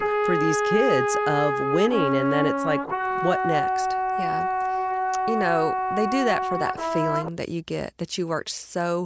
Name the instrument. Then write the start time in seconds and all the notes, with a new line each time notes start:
trombone
0.00 G#4
1.91 C#4
2.90 F#4
6.77 E4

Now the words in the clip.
for these kids of winning, and then it's like, what next? Yeah. You know, they do that for that feeling that you get that you worked so